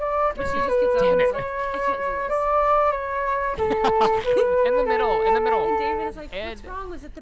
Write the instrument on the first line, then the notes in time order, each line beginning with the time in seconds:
flute
0.00 D5
0.37 C#5
0.68 B4
1.33 C#5
2.29 D5
2.91 C#5
3.57 A4
4.24 B4
4.85 A4